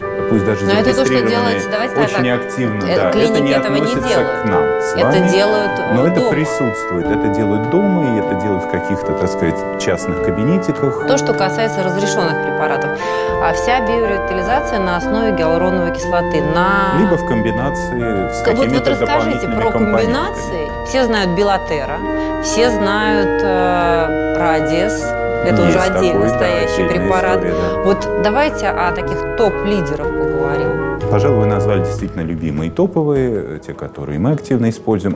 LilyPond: <<
  \new Staff \with { instrumentName = "trumpet" } { \time 4/4 \tempo 4 = 60 d''2. e''4 | fis''4 g''4 e''4 fis''4~ | fis''4 e''2 fis''4 | g''4 a''4 g''2 |
a''2 f''2 | ais''2. gis''4 | fis''4 f''4 dis''4. cis''8 | b'8 ais'8 b'4 ais'4 gis'4 | }
  \new Staff \with { instrumentName = "horn" } { \time 4/4 b'2. c''4~ | c''4 b'4 a'2 | b'2 a'2 | ais'4 c''4 d''4 c''4~ |
c''2 d''2~ | d''2 dis''4 ais'4 | dis''4 d''4 dis''8 b'8 ais'4 | gis'2 g'4 dis'4 | }
  \new Staff \with { instrumentName = "trombone" } { \time 4/4 g'1 | a'4 d'4 e'4 d'4~ | d'2 cis'4 d'4~ | d'4 f'2 e'4 |
f'1~ | f'2 g'8 gis'8 ais'4~ | ais'4. gis'8 fis'8 gis'8 dis'4~ | dis'4 e'8 cis'8 ais8 b16 cis'16 b4 | }
  \new Staff \with { instrumentName = "tuba" } { \time 4/4 g2. c'4 | b8 a8 b4 cis'4 d'4 | b4 g4 a4 d4 | g4 a4 ais4 c'4 |
f2 ais2~ | ais2 dis'4 d'4 | dis'4 ais4 b4 g4 | gis4 cis4 dis4 gis,4 | }
>>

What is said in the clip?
пусть даже Но это то, что очень так, активно. Это, да, это не этого относится не делают. к нам с вами. Это делают э, Но дома. это присутствует. Это делают дома, и это делают в каких-то, так сказать, частных кабинетиках. То, что касается разрешенных препаратов. А вся биоревитализация на основе гиалуроновой кислоты. На... Либо в комбинации с какими-то вот, вот расскажите про комбинации. Все знают Билатера, все знают э, Радиес, это Есть уже отдельно такой, стоящий да, препарат. История, да. Вот давайте о таких топ-лидерах поговорим. Пожалуй, вы назвали действительно любимые топовые, те, которые мы активно используем.